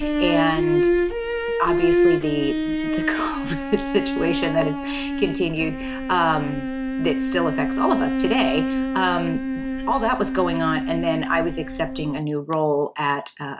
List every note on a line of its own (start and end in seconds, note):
0.00 0.55 D4
0.55 1.10 F4
1.10 1.65 A#4
1.65 2.21 F4
2.21 3.33 D#4
3.33 5.55 C#4
5.57 12.19 C4